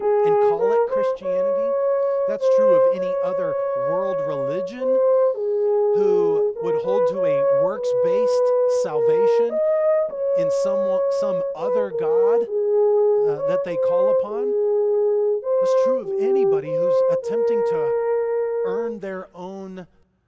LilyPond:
\new Staff \with { instrumentName = "horn" } { \time 4/4 \tempo 4 = 101 gis'4 ais'8 c''8 cis''2 | c''4 cis''2. | c''4 gis'2 ais'8 b'8 | cis''4 b'2 ais'4 |
dis''4 cis''2~ cis''8 b'8 | ais'4 gis'4. cis''8 c''4 | gis'2 c''4 g'4 | c''4 ais'2. | }